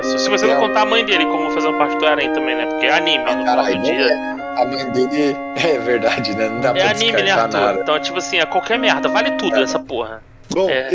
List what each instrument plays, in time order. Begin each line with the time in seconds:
0.00 tuba C4, trombone G4, horn C5, trumpet D#5
1.08 tuba D4, trombone F4, horn A#4, trumpet F5
2.18 tuba D#4, trombone D#4, trumpet G5
3.24 tuba C4, horn G#4, trumpet G#5
4.36 tuba C#4, trombone C#4, trumpet F5
6.56 tuba C#3
7.65 tuba C#4
8.72 tuba C4, trombone D#4, trumpet D#5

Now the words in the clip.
Isso. Se você não a- contar a mãe dele como fazendo parte do Harem também, né? Porque é anime Ah, no caralho, final do dia. é. A mãe dele é verdade, né? Não dá É pra anime, né, descartar Arthur? nada. Então, tipo assim, é qualquer merda. Vale tudo essa porra. Bom, É.